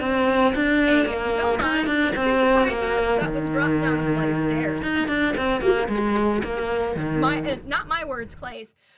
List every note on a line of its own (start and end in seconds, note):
0.00 0.54 C4
0.55 1.05 D4
1.05 1.59 A#3
1.62 1.86 D#4
1.86 2.13 D4
2.16 2.68 C4
2.68 3.21 A#3
3.21 4.81 D#3
4.82 5.07 D#4
5.07 5.34 D4
5.36 5.61 C4
5.61 5.88 A#3
5.88 6.42 G#3
6.44 6.95 A#3
6.95 7.48 D#3